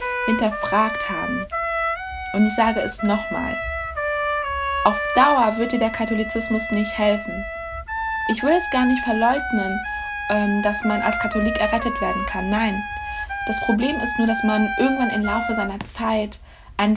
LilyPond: \new Staff \with { instrumentName = "trumpet" } { \time 4/4 \tempo 4 = 122 b'4 d''2 e''4 | fis''2 e''2 | d''4 cis''4 d''4 e''4~ | e''1 |
a''4 gis''2 fis''4 | gis''2 f''4 dis''4 | cis''4 gis''2 g''4 | gis''4 g''2 f''4 | }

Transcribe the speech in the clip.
hinterfragt haben. Und ich sage es nochmal, auf Dauer wird dir der Katholizismus nicht helfen. Ich will es gar nicht verleugnen, ähm, dass man als Katholik errettet werden kann. Nein. Das Problem ist nur, dass man irgendwann im Laufe seiner Zeit einen